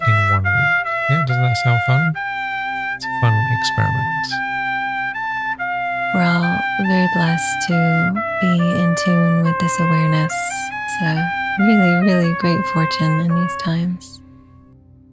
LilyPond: \new Staff \with { instrumentName = "trumpet" } { \time 4/4 \tempo 4 = 140 e''4 f''4 e''4 f''4~ | f''4 g''2 a''4~ | a''2 g''2 | a''4 f''2 g''4 |
a''4 g''4 f''4 e''4 | d''2 c''2 | f''8 g''8 gis''4 g''4 f''4 | dis''8 cis''8 c''2 cis''4 | }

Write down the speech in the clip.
in one week. Yeah, doesn't that sound fun? It's a fun experiment. We're all very blessed to be in tune with this awareness. It's a really, really great fortune in these times.